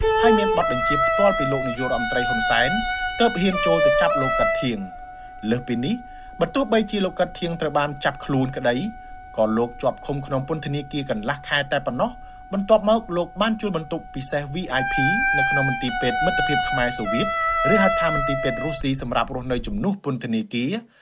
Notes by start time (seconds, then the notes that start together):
0.01 A4
0.60 E5
1.76 F#5
3.52 D5
4.10 E5
4.68 F#5
14.71 G5
15.87 F#5
17.04 E5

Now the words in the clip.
ហើយមានបទបញ្ជាផ្ទាល់ពីលោកនាយករដ្ឋមន្ត្រីហ៊ុនសែនទើបហ៊ានចូលទៅចាប់លោកកាត់ធៀងលើសពីនេះបើទោះបីជាលោកកាត់ធៀងត្រូវបានចាប់ខ្លួនក្តីក៏លោកជាប់ឃុំក្នុងពន្ធនាគារកន្លះខែតែប៉ុណ្ណោះ បន្ទាប់មកលោកបានជួលបន្ទប់ពិសេស VIP នៅក្នុងមន្ទីរពេទ្យមិត្តភាពខ្មែរសូវៀតឬហៅថាមន្ទីរពេទ្យរុស្ស៊ីសម្រាប់រស់នៅជំនួសពន្ធនាគារ